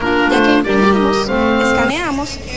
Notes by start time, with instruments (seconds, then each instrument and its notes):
0.00 double bass A#3, clarinet D4, horn F4, oboe A#4
0.31 double bass A3, oboe C5
0.63 double bass G3, clarinet G4, horn A#4, oboe D5
0.94 oboe D#5
1.26 double bass A3, clarinet C4, horn C5, oboe F5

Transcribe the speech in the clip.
Ya que imprimimos, escaneamos